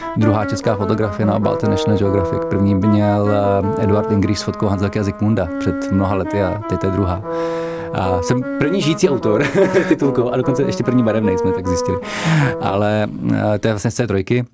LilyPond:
\new Staff \with { instrumentName = "bassoon" } { \time 4/4 \tempo 4 = 150 e'8 d'8 cis'8 b8 a8 gis8 fis8 e8 | dis4 e2 e'8 dis'8 | cis'8 b8 a4. gis4.~ | gis4. cis'2 dis'8~ |
dis'8 e'4. e2 | b4 cis'4 gis8 fis8 e8 cis8 | fis4 b,4 e8 fis8 gis4 | ais4 b4 gis4 e4 | }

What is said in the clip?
druhá česká fotografie na obálce National Geographic. První měl eh, Eduard Ingris s fotkou Hanzelka Zikmunda před mnoha lety a teď to je druhá. A jsem první žijící autor titulkou a dokonce ještě první barevný jsme tak zjistili. Ale eh, to je vlastně z C3